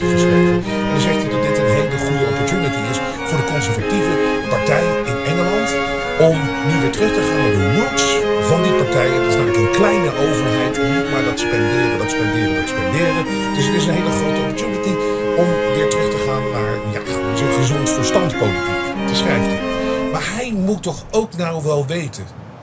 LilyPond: <<
  \new Staff \with { instrumentName = "violin" } { \time 4/4 \tempo 4 = 95 c''4 dis''4 c''4 f''4~ | f''4 fis''4 gis''2 | f''2 fis''4 gis''4 | f''4 dis''4 f''4 cis''4 |
dis''4 f''8 fis''8 gis''4 g''4~ | g''8 gis''8 ais''4 dis''4 c''4~ | c''2. cis''4 | dis''4 f''4 dis''2 | }
  \new Staff \with { instrumentName = "violin" } { \time 4/4 gis'4 ais'4 gis'2~ | gis'4 ais'4 gis'4 c''4 | cis''2 ais'4 gis'4~ | gis'8 cis''8 c''2 ais'4 |
gis'2 ais'2 | c''4 ais'8 gis'8 ais'4 gis'4~ | gis'2. fis'8 f'8 | dis'8 fis'8 f'4 ais'4 c''4 | }
  \new Staff \with { instrumentName = "viola" } { \time 4/4 f'4 dis'2 cis'4~ | cis'2 dis'4 gis'4~ | gis'2 cis'4 dis'4 | cis'8 gis'4 fis'8 f'2 |
dis'4 cis'8 dis'8 f'4 dis'4~ | dis'1~ | dis'2. cis'4 | gis'16 dis'8. cis'2 c'4 | }
  \new Staff \with { instrumentName = "cello" } { \time 4/4 f4 g4 gis4 cis4 | cis'8 c'8 ais4 c'4 gis4 | cis'4. b8 ais4 c'4 | cis'4 gis4 a4 ais4 |
c'4 cis'4 d'4 dis'4 | c'4 g2 gis4~ | gis2. ais4 | c'4 cis'4 g4 a4 | }
>>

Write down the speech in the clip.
hij geschreven. En dan zegt hij dat dit een hele goede opportunity is voor de conservatieve partij in Engeland. Om nu weer terug te gaan naar de roots van die partijen. Dat is namelijk een kleine overheid en niet maar dat spenderen, dat spenderen, dat spenderen. Dus het is een hele grote opportunity om weer terug te gaan naar ja, een gezond verstand politiek. Dat schrijft hij. Maar hij moet toch ook nou wel weten